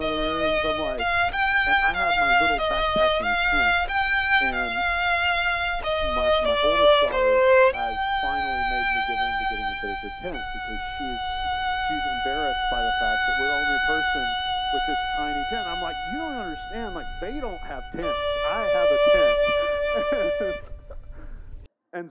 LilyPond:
\new Staff \with { instrumentName = "violin" } { \time 4/4 \tempo 4 = 93 dis''4. f''8 g''4 f''4 | dis''4 f''4 g''4 f''4~ | f''4 dis''4 d''4 c''4 | g''1 |
fis''1~ | fis''1~ | fis''1 | d''1 | }